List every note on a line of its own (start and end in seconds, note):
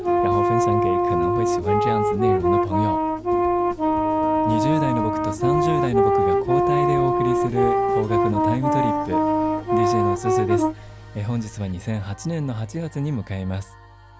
0.00 1.61 F4
1.61 2.15 G#4
2.15 2.39 F#4
2.39 2.66 F4
2.66 3.20 D#4
3.20 3.74 F4
3.75 5.36 D#4
5.36 5.89 F4
5.89 6.42 G4
6.42 7.50 F4
7.50 8.04 G4
8.05 8.31 F4
8.31 8.57 D#4
8.59 9.07 D4
9.07 9.61 D#4
9.64 10.17 F4
10.20 10.46 F#4
10.46 10.58 F4
10.58 10.71 D#4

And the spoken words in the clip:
然后分享给可能会喜欢这样子内容的朋友。二十代の僕と三十代の僕が交代で送りする放课のタイムトリップ。DJ の素素です。え、本日は二千八年の八月に向かいます。